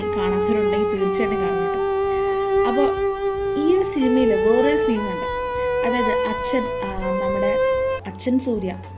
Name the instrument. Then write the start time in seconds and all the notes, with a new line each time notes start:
violin
0.00 G#4
0.98 G4
4.00 A4
4.95 B4
7.00 C5